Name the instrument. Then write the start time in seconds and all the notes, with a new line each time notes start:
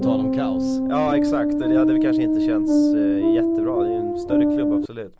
tuba
0.00 C4
1.08 D4
1.60 D#4
2.67 D4
3.20 E4
3.73 F4
4.29 D4